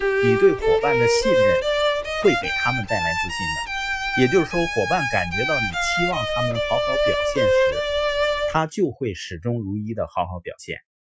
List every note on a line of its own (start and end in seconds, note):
0.00 0.59 G4
0.61 0.81 A4
0.81 1.22 A#4
1.22 1.61 C5
1.61 2.02 D5
2.04 2.24 D#5
2.24 2.43 F5
2.43 2.84 G5
2.88 3.29 A5
3.29 3.66 A#5
3.66 4.48 G5
4.50 5.30 G#5
5.30 5.71 G5
5.73 6.12 F5
6.12 6.53 D#5
6.55 7.35 D5
7.35 7.71 C5
7.71 8.53 D5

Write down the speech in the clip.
你对伙伴的信任会给他们带来自信的。也就是说，伙伴感觉到你期望他们好好表现时，他就会始终如一的好好表现，